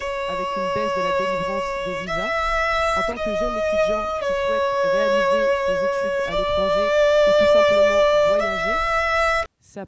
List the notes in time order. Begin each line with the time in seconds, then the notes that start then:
0.00 C#5
2.07 E5
3.16 D#5
4.21 C#5
6.31 D5
8.40 E5